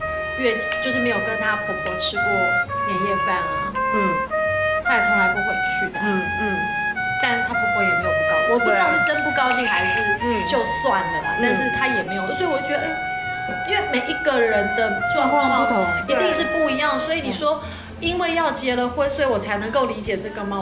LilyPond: \new Staff \with { instrumentName = "trumpet" } { \time 4/4 \tempo 4 = 112 dis''1 | f''4 cis''2 c''4 | dis''4 f''4 fis''4 gis''4~ | gis''4 fis''4 f''4 dis''4 |
f''4 fis''4 gis''4 ais''4~ | ais''4 gis''4. fis''4.~ | fis''2~ fis''8. gis''16 fis''4 | f''2 dis''2 | }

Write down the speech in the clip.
月就是没有跟她婆婆吃过年夜饭啊。嗯，她也从来不回去的、啊。嗯嗯，但她婆婆也没有不高，我不知道是真不高兴还是嗯就算了啦。嗯、但是她也没有，所以我就觉得哎。因为每一个人的状况不同，一定是不一样，所以你说，因为要结了婚，所以我才能够理解这个吗？